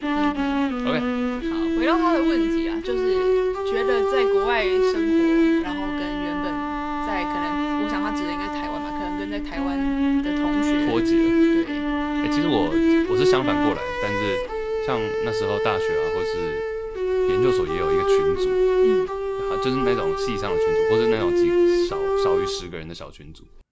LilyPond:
\new Staff \with { instrumentName = "viola" } { \time 4/4 \tempo 4 = 85 d'8 cis'8 b4 e'2 | fis'4 g'4. fis'8 e'4 | d'1~ | d'4. cis'4 d'4 e'8~ |
e'8 d'4. e'8 fis'8 d'8 b'8~ | b'8 a'2.~ a'8 | fis'4 g'4 fis'4 g'4~ | g'4 a'4 f'4 g'4 | }